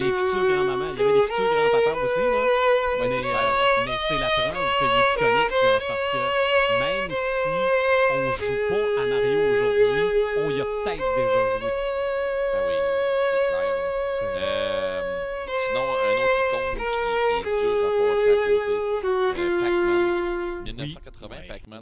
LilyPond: \new Staff \with { instrumentName = "violin" } { \time 4/4 \tempo 4 = 93 fis'4. gis'8 ais'4 b'4~ | b'4 cis''4 dis''4 cis''4 | ais'8 c''8 cis''2 c''4~ | c''4 gis'2.~ |
gis'4 c''4 cis''2~ | cis''1 | c''2 ais'4 gis'4~ | gis'4. fis'8 f'2 | }